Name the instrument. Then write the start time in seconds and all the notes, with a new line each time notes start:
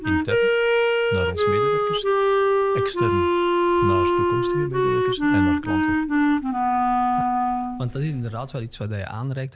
clarinet
0.00 D#4
0.27 A#4
1.34 G#4
2.02 G4
2.93 F4
4.70 F#4
5.16 D4
5.62 D#4
6.06 D4
6.40 C4
6.51 B3